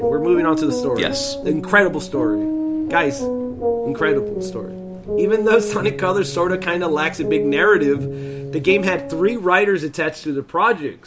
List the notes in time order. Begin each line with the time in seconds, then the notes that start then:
0.00 A#3
0.34 D#4
0.68 B3
1.07 C#4
1.43 F#3
2.14 D#4
2.88 C#4
3.18 B3
3.61 A#3
3.97 G#3
4.32 F#3
5.07 G#3
5.79 C#3
6.47 F#3
7.22 G#3
7.95 C#3
8.66 C#4